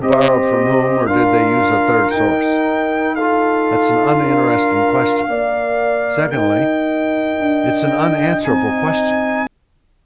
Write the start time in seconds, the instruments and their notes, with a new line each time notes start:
0.00 tuba C4, trombone G4, horn C5, trumpet D#5
1.06 tuba D4, trombone F4, horn A#4, trumpet F5
2.10 trombone D#4, tuba D#4, trumpet G5
3.15 trombone F4, horn A4, trumpet F5
4.21 tuba D4, horn A#4
5.28 tuba A#3, trombone A#4, horn D5
6.30 tuba D#4, horn D#5, trumpet G5
7.38 tuba D4
8.42 tuba C4, trombone D#4, trumpet G#5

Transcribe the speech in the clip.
borrowed from whom, or did they use a third source? That's an uninteresting question. Secondly, it's an unanswerable question.